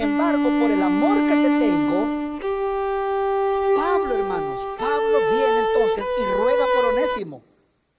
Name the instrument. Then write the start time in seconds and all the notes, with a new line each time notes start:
violin
0.00 D4
2.41 G4
4.78 A4
5.99 B4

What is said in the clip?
embargo, por el amor que te tengo, Pablo, hermanos, Pablo viene entonces y ruega por Onésimo.